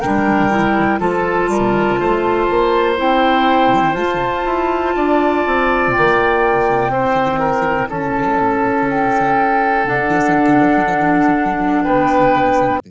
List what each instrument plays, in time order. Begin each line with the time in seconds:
0.00 bassoon G3, clarinet D4, oboe A#4, flute G5
0.50 clarinet E4
0.99 bassoon F3, clarinet F4, oboe A4, flute A5
1.47 bassoon G3, oboe A#4
1.99 bassoon A3, oboe C5
2.49 bassoon A#3
2.96 bassoon C4, clarinet E4, flute G5
3.93 bassoon F4, clarinet F4, flute A5
4.45 bassoon E4
4.96 bassoon D4, oboe D5
5.46 bassoon C4
5.91 bassoon A#3, flute G5
6.89 bassoon C4, clarinet E4, oboe C5
7.39 oboe A#4
7.89 bassoon C#4, oboe A4, flute A5
8.90 flute G5
9.86 clarinet D4, bassoon D4, flute F#5
11.82 bassoon B3, oboe B4, flute G5